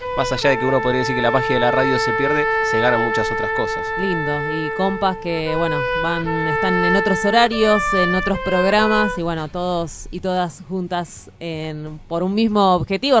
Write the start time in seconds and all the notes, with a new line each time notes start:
0.00 B4
0.41 A4
5.45 B4
6.25 A4
7.51 D5
8.32 C5
8.77 B4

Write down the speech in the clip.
más allá de que uno podría decir que la magia de la radio se pierde, se ganan muchas otras cosas. Lindo. Y compas que, bueno, van, están en otros horarios, en otros programas, y bueno, todos y todas juntas en, por un mismo objetivo.